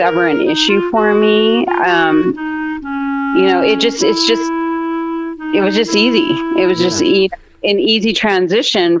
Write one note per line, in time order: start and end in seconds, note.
0.00 0.45 A#4
0.45 0.68 D#4
0.68 0.91 F4
0.92 1.63 F#4
1.64 1.85 F4
1.85 2.32 F#4
2.33 2.80 D#4
2.81 3.98 C#4
3.98 5.36 E4
5.36 5.83 D#4
5.84 7.25 E4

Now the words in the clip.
ever an issue for me. Um you know it just it's just it was just easy. It was just e- an easy transition